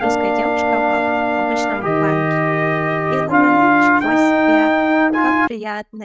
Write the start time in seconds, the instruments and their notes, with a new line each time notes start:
0.00 tuba A#3, trombone D4, horn A#4, trumpet F5
1.81 tuba D#3, trombone G4, trumpet D#5
3.29 tuba D4, trombone F4, trumpet F5
4.00 tuba D#4, trombone D#4, trumpet G5
5.12 trombone F4, trumpet G#5